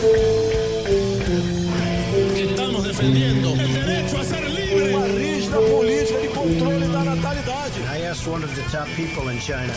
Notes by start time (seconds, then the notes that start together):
0.00 A3
0.85 G3
1.27 F3
2.11 G3
3.00 C3
3.85 F#3
4.68 G3
5.52 A3
6.40 E3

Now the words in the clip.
estamos defendiendo el derecho a ser libre. Uma rígida política de controle da natalidade. I asked one of the top people in China.